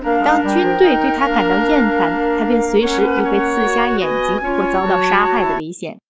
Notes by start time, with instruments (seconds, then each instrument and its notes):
0.00 bassoon A#3, clarinet D4, oboe A#4, flute F5
0.19 bassoon G#3
0.43 bassoon G3, flute G5
0.62 bassoon F3
0.80 bassoon D#3, clarinet D#4
1.19 bassoon A#3, clarinet D4, flute F5
2.80 clarinet C#4, oboe C#5, flute F#5
3.01 oboe B4
3.24 oboe C#5
3.61 clarinet F#4
3.99 bassoon B3, oboe D#5, flute G#5
4.41 bassoon C#4, clarinet F4, oboe C#5
4.80 bassoon F#3, clarinet F#4, flute A5
5.22 bassoon F#4
5.40 bassoon E4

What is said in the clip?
当军队对他感到厌烦，他便随时有被刺瞎眼睛或遭到杀害的危险。